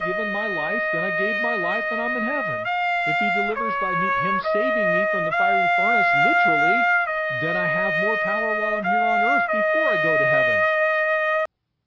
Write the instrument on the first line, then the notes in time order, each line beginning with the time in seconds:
trumpet
0.00 D#5
2.65 F5
3.54 C#5
4.44 D#5
5.30 F5
7.06 D#5
8.83 F5
9.48 D#5